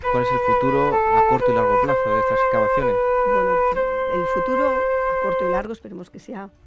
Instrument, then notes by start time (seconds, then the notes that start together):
flute
0.03 B4
0.91 A4
1.39 B4
1.87 C5
2.80 B4
3.75 C5